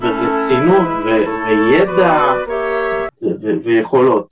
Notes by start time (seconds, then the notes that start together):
0.00 A3 C#4 E4 A4
0.60 G#3 E4 B4
1.24 A3 A4 C#5
1.83 B3 F#4 B4 D5
2.45 A#3 G4 C#5 E5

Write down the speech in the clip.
ורצינות וידע ויכולות,